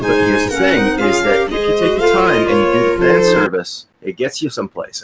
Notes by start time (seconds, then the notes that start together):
0.00 G#3 D#4 C5 G#5
0.48 A#3 C#4 A#4 F#5
0.76 C4 D#4
0.97 C#4 F4 G#4 F5
1.23 G4 A#4
1.50 G#3 G#4 C5 D#5
1.79 F#4
1.98 A3 F4 F5
2.26 D#5
2.47 A#3 C#5
2.74 A#4
2.96 F3 A4 C5
3.22 D#4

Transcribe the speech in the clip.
but here's the thing: is that if you take your time and you do the fan service, it gets you someplace.